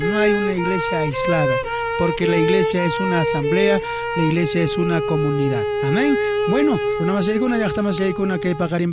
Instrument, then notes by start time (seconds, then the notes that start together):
violin
0.00 G#4
0.56 A#4
1.11 C5
1.63 A#4
2.20 A4
2.74 A#4
3.42 A4
3.81 A#4
4.35 G#4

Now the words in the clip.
No hay una iglesia aislada, porque la iglesia es una asamblea, la iglesia es una comunidad. Amén. Bueno, runamasaykuna llaqtamasaykuna kay paqarin